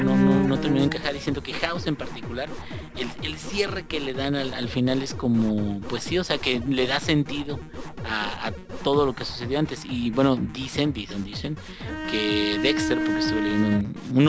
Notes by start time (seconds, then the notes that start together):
0.00 G3
0.50 D#3
0.95 A#3
11.89 D#4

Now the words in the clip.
no, no, no terminó de encajar y siento que House en particular, el, el cierre que le dan al, al final es como, pues sí, o sea, que le da sentido a, todo lo que sucedió antes. Y bueno, dicen, dicen, dicen que Dexter, porque estuve leyendo un,